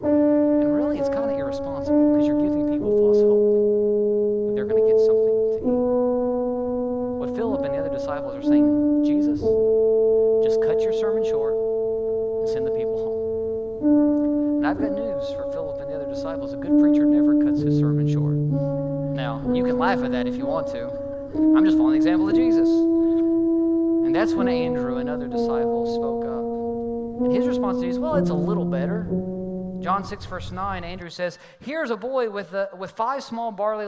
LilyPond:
\new Staff \with { instrumentName = "tuba" } { \time 4/4 \tempo 4 = 64 d'4 cis'4 d'4 gis4~ | gis4 a4 b2 | cis'4 d'4 a2~ | a2~ a8. d'4 cis'16~ |
cis'4.~ cis'16 d'4 d4 cis'16~ | cis'8. b4 cis'4 dis'4 e'16~ | e'2 b4 ais4~ | ais4 b4 f4 fis4 | }